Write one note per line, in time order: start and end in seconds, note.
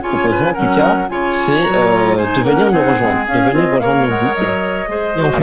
0.00 0.56 C#3
0.00 0.54 F4
0.00 0.29 C#5
0.00 0.54 G#5
0.30 0.53 B4
0.53 1.09 F#3
0.53 1.07 C#4
0.53 1.07 A#4
0.53 1.08 F#5
1.07 1.63 C#3
1.07 1.61 F4
1.07 2.17 C#5
1.07 1.62 G#5
1.61 1.88 F#4
1.61 2.16 A#5
1.67 2.19 F#3
1.92 2.19 F4
2.17 2.42 G#3
2.17 2.46 D#4
2.17 2.44 C5
2.17 2.44 G#5
2.42 2.69 A#3
2.42 2.72 C#4
2.42 2.71 A#4
2.42 3.25 F#5
2.71 3.00 C4
2.71 2.99 D#4
2.71 3.79 G#4
2.99 3.27 G#3
2.99 3.26 C4
3.27 3.52 C#4
3.27 3.50 C#4
3.27 3.54 F5
3.50 3.79 C4
3.50 3.77 F4
3.50 3.79 D#5
3.79 4.07 A#3
3.79 4.87 A#4
3.79 4.89 C#5
3.79 4.06 F5
4.07 4.34 G#3
4.07 4.34 F#5
4.34 4.87 F#3
4.34 5.41 D#5
4.87 5.41 G#3
4.87 5.14 G#4
4.87 5.41 C5
5.17 5.41 F#4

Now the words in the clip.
proposer en tout cas, c'est de venir nous rejoindre, de venir rejoindre nos boucles. Et on fait